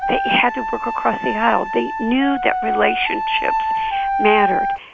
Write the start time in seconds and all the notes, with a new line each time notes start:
0.00 G5
0.41 A5
2.17 F#5
3.04 A5
3.90 G5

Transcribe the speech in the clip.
that you had to work across the aisle. They knew that relationships mattered.